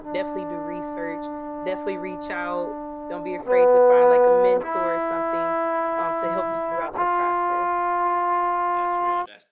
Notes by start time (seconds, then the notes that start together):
0.00 D4
3.45 B3
4.61 E4
6.97 F4